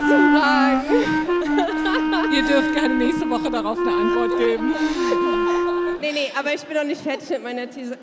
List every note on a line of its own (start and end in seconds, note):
0.00 0.41 D4
0.41 0.83 C4
0.84 1.03 D4
1.03 1.23 D#4
1.25 1.43 F4
1.43 1.64 D4
1.66 3.73 D#4
3.73 4.55 F4
4.55 4.94 D#4
4.94 5.97 F4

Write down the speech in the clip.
zu fragen. Ihr dürft gerne nächste Woche darauf eine Antwort geben. Nee, nee, aber ich bin noch nicht fertig mit meiner These.